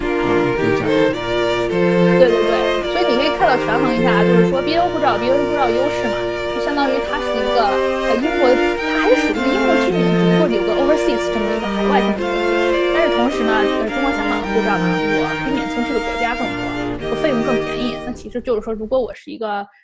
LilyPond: <<
  \new Staff \with { instrumentName = "violin" } { \time 4/4 \tempo 4 = 106 ais'4. c''8 d''4 c''4 | dis''4 d''4 c''2 | d''1~ | d''4. dis''4 f''4 g''8~ |
g''8 f''4 dis''4 d''4.~ | d''8 dis''4 f''4 d''4 dis''8~ | dis''8 f''4 g''2 f''8~ | f''2 dis''2 | }
  \new Staff \with { instrumentName = "violin" } { \time 4/4 f'4 g'8 a'8 ais'4 a'4 | c''4 ais'2 a'4 | ais'1~ | ais'8 d''4 c''4 ais'4.~ |
ais'8 c''4 a'4 ais'4.~ | ais'4. c''4. ais'8 g'8~ | g'8 ais'2.~ ais'8~ | ais'4. gis'8 g'2 | }
  \new Staff \with { instrumentName = "viola" } { \time 4/4 d'4 dis'4 f'2~ | f'2 g'4 f'4~ | f'1~ | f'8 g'2 f'4 dis'8 |
d'8 c'4 f'2~ f'8~ | f'8 g'4 f'2 dis'8~ | dis'8 d'4 dis'2~ dis'8~ | dis'4 d'4 ais2 | }
  \new Staff \with { instrumentName = "cello" } { \time 4/4 ais4 dis4 ais,4 f4 | a4 ais4 dis4 f4 | ais,2.~ ais,8 ais8~ | ais8 b4 c'4 d'4 dis'8~ |
dis'8 a4 f4 ais4. | a8 g4 a4 ais4 c'8~ | c'8 ais8 gis8 g8 f8 dis4 ais8~ | ais4 ais,4 dis2 | }
>>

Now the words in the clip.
呃这种价值的。对对对，所以你可以看到权衡一下，就是说 BNO 护照，BNO 护照优势嘛，就相当于它是一个。呃，英国它还是属于一个英国居民，只不过有个 overseas 这么一个海外这么一个字。但是同时呢，呃，中国香港的护照呢，我可以免签去的国家更多，我费用更便宜。那其实就是说，如果我是一个，